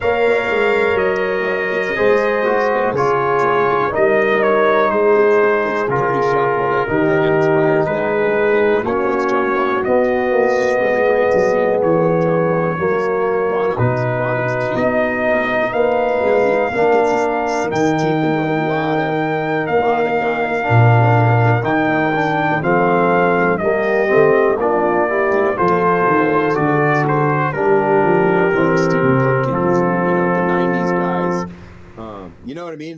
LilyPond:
<<
  \new Staff \with { instrumentName = "trumpet" } { \time 4/4 \tempo 4 = 61 f''4 dis''2 cis''4 | dis''8 cis''8 c''4 ais'2 | b'4 cis''4 dis''2 | cis''2 b'4 dis''4 |
f''2 g''2 | f''2 g''4 f''4 | dis''4 d''4 c''4 d''8 c''8 | ais'2 a'2 | }
  \new Staff \with { instrumentName = "horn" } { \time 4/4 cis''2 c''4 gis'4 | ais'4 gis'2 g'4 | gis'4 fis'2 gis'4~ | gis'4 fis'2. |
b'4 ais'2.~ | ais'2. a'4 | g'4 f'8 g'8 a'2 | g'2 f'2 | }
  \new Staff \with { instrumentName = "trombone" } { \time 4/4 ais'2 gis'8 fis'8 f'4 | dis'2 f'4 dis'4~ | dis'4 cis'4 b2~ | b4 ais4 dis'2~ |
dis'4 d'4 dis'2~ | dis'4 d'4 dis'8 d'8 c'4 | ais8 c'8 d'8 e'8 f'4 fis'4 | d'4 c'2. | }
  \new Staff \with { instrumentName = "tuba" } { \time 4/4 ais8 gis8 fis4 gis4 cis4 | g4 gis4 cis4 dis4 | gis4 ais4 b8 ais8 gis8 fis8 | e4 fis4 b,4 b4 |
ais8 gis8 ais4 dis2 | ais4 ais,4 dis4 f4 | g8 a8 ais4 f8 dis8 d4 | g8 f8 e8 c8 f2 | }
>>